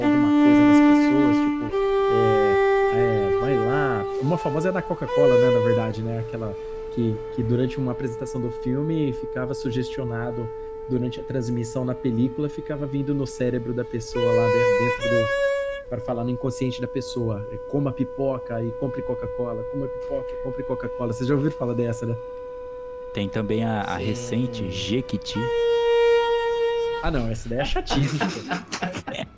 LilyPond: \new Staff \with { instrumentName = "violin" } { \time 4/4 \tempo 4 = 71 d'2 g'2~ | g'4 a'4 b'4 a'4~ | a'1~ | a'1~ |
a'8. b'4 cis''4 b'4~ b'16~ | b'1~ | b'1~ | b'2 ais'2 | }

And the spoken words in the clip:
alguma coisa nas pessoas, tipo, é, é, vai lá. Uma famosa é da Coca-Cola, né? Na verdade, né? Aquela que, que durante uma apresentação do filme ficava sugestionado durante a transmissão na película, ficava vindo no cérebro da pessoa lá dentro do. Para falar no inconsciente da pessoa. É, coma pipoca e compre Coca-Cola. Coma pipoca e compre Coca-Cola. Vocês já ouviram falar dessa, né? Tem também a, a recente Jequiti, ah, não, essa daí é chatice.